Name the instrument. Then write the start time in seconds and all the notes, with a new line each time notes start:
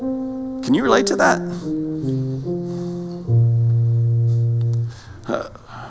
tuba
0.00 C4
0.84 G3
1.21 F3
1.61 D#3
2.01 C3
2.44 F3
3.27 A#2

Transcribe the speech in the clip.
Can you relate to that? Uh,